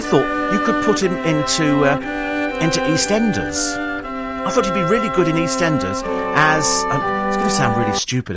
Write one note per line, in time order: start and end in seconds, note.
0.00 1.01 B3
0.00 1.01 D4
0.00 6.00 G4
0.00 1.00 D5
1.00 2.02 C4
1.00 2.03 C4
1.00 2.00 E5
2.02 4.04 B3
2.02 2.50 D4
2.02 3.52 G5
2.50 3.00 C4
3.04 4.03 D4
3.54 4.03 F5
4.03 7.01 C4
4.03 6.02 C4
4.03 6.02 E5
6.02 7.02 F#3
6.02 7.01 A4
6.02 7.99 D5
7.01 7.99 G3
7.01 7.99 B3
7.01 7.99 G4